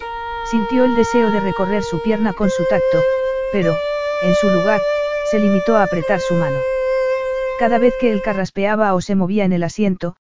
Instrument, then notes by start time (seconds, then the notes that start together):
violin
0.00 A#4
2.42 C5
3.61 D5
6.01 C5